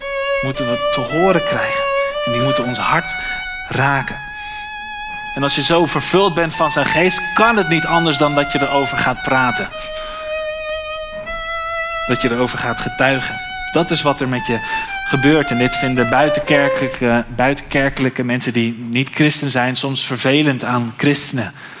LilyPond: \new Staff \with { instrumentName = "violin" } { \time 4/4 \tempo 4 = 113 cis''4 d''4 e''8 d''8 cis''4 | d''4 fis''2 gis''4~ | gis''1~ | gis''16 a''4 gis''4 fis''4 f''8.~ |
f''4~ f''16 fis''4 dis''4.~ dis''16~ | dis''4~ dis''16 e''2 fis''8.~ | fis''2. a''4 | g''4 f''4 e''8 d''8 c''4 | }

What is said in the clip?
moeten we te horen krijgen. En die moeten ons hart raken. En als je zo vervuld bent van zijn geest, kan het niet anders dan dat je erover gaat praten. Dat je erover gaat getuigen. Dat is wat er met je gebeurt. En dit vinden buitenkerkelijke, buitenkerkelijke mensen die niet christen zijn soms vervelend aan christenen.